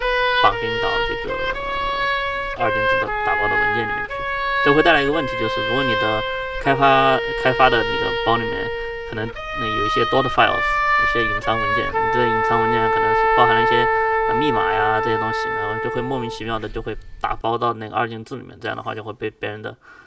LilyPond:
\new Staff \with { instrumentName = "oboe" } { \time 4/4 \tempo 4 = 117 b'4 ais'4. c''8 cis''4~ | cis''4 c''4 gis'2 | cis''2 c''2~ | c''4 ais'2.~ |
ais'2~ ais'16 dis''4.~ dis''16~ | dis''16 d''2 cis''4 a'8.~ | a'1~ | a'1 | }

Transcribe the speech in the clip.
绑定到这个二进制的打包的文件里面去，这会带来一个问题，就是如果你的开发开发的那个包里面 可能那有一些 dot files，一些隐藏文件，你这些隐藏文件可能是包含了一些 呃密码呀这些东西，然后就会莫名其妙的就会打包到那个二进制里面，这样的话就会被别人的